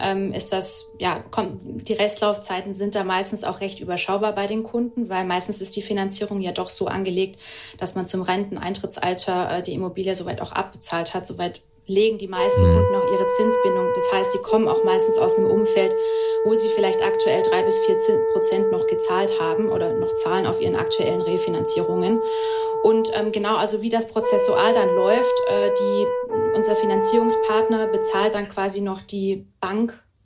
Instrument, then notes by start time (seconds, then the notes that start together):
horn
0.00 A4
12.35 B4
14.47 A4
24.20 B4
26.30 A4